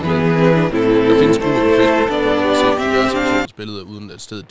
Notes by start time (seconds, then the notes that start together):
0.00 E3 B3 G#4 B4
0.36 C4
0.54 D4
0.70 A2 C4 E4 A4
1.39 A3 E4 A4 C5
2.08 B3 D4 D5
2.42 G4
2.77 C4 E5
3.13 D4 F5